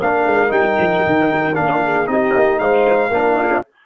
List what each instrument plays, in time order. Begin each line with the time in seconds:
0.00 tuba A#3, trombone D4, horn A#4, trumpet F5
0.25 tuba G#3
0.48 tuba G3, trombone D#4, trumpet G5
0.78 tuba F3
1.06 tuba D#3
1.54 tuba A#3, trombone D4, trumpet F5
1.83 horn G#4
2.05 tuba C4, trombone D#4, horn G4, trumpet D#5
2.35 tuba A#3
2.58 tuba G#3, horn C5, trumpet F5
3.08 tuba A#3, trombone D4, horn A#4
3.38 horn F4